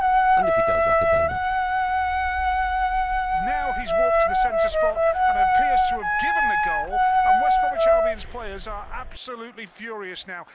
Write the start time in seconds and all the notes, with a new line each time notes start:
0.00 F#5
0.42 E5
1.28 F#5
3.86 E5
4.28 F#5
4.49 E5
4.71 D#5
4.94 E5
5.12 F#5
6.00 G#5
6.89 F#5
7.74 E5